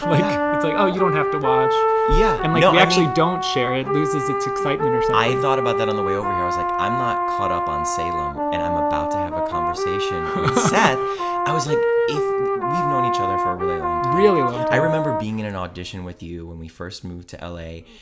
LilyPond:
\new Staff \with { instrumentName = "trombone" } { \time 4/4 \tempo 4 = 126 d'2 g'4 a'4~ | a'4 fis'2. | g'2 a'4 g'4~ | g'4 f'2.~ |
f'4. d'2 dis'8 | f'8 g'2. f'8~ | f'8 ais'4 g'4 f'4.~ | f'8 g'8 f'4. dis'4. | }